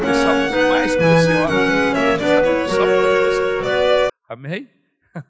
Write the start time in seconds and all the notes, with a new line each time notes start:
0.00 A#3 C#4 C#5 F#5
0.48 B3 D#4 B4
0.99 E3 E4 G#5
1.23 D#4
1.46 F#3 C#4 A#4 F#5
1.68 G#3 B4
1.93 A#3 C#5 E5
2.18 B3 D4 B4 D5
2.43 E4 C#5
2.67 F#3 F#4 A#4
3.63 B3 B4 D5